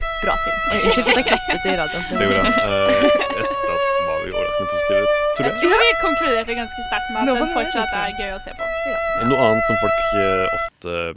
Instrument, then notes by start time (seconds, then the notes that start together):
violin
0.01 E5
1.05 F#5
2.14 E5
2.68 D5
3.19 C#5
4.31 D5
5.36 E5
6.46 F#5
8.58 E5